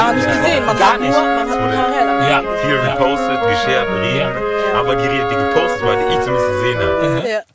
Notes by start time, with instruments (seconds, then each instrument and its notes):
0.00 bassoon C4, clarinet D#4, oboe G#4, flute G#5
0.51 bassoon G#3, clarinet G#4, oboe C5
0.98 bassoon C#4, oboe C#5, flute F5
1.46 bassoon C4, oboe D#5, flute F#5
1.92 bassoon C#4, oboe C#5, flute F5
2.42 bassoon G#3, oboe C5, flute D#5
2.90 bassoon C#4, oboe C#5, flute F5
3.15 bassoon C4
3.39 bassoon A#3, clarinet A#4
3.62 bassoon G#3
3.84 bassoon F#3, flute D#5
4.33 bassoon G#3, clarinet G#4, oboe C5
4.80 bassoon C#3, oboe C#5, flute F5
5.30 bassoon C#4
5.52 bassoon B3
5.79 bassoon A#3, clarinet F#4, flute F#5
6.26 bassoon B3, oboe B4, flute D5
6.48 flute C#5
6.73 bassoon E3, clarinet G4, flute D5
6.98 clarinet E4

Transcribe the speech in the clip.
Gar nicht gesehen. Man Gar hat nicht. nur, man hat nur Karel am Ende Ja, gesehen. Viel Ja. repostet, geshared, Reden. Ja. Ja. Aber die Rede, die gepostet war, die ich zumindest gesehen habe, Ja.